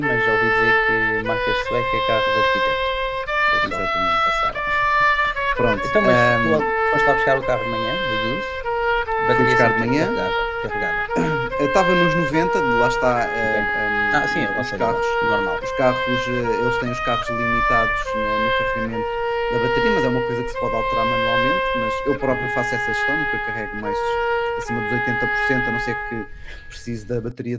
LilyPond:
\new Staff \with { instrumentName = "oboe" } { \time 4/4 \tempo 4 = 73 a'4. b'8 c''2 | d''8 e''4 d''4 cis''16 b'16 cis''4 | a'4 c''4. ais'8 a'4 | ais'4 gis'8 ais'8 c''4 ais'4 |
gis'2 ais'4 c''4 | ais'8 dis''8 d''4 c''4 ais'4~ | ais'4 c''2 gis'4~ | gis'4 ais'4 gis'2 | }